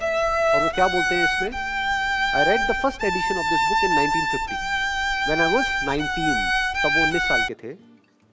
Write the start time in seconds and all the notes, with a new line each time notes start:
0.00 E5
0.73 F#5
1.51 G5
2.99 A5
4.47 G5
5.99 F#5
6.74 G5
7.11 F#5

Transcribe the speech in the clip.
और वो क्या बोलते हैं इसमें? I read the first edition of this book in 1950 when I was 19 तब वो 19 साल के थे।